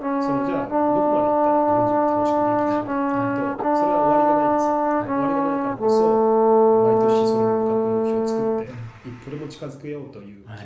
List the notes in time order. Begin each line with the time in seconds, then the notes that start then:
0.00 C#4
0.69 D4
2.85 C#4
3.62 D4
5.05 C#4
5.77 A3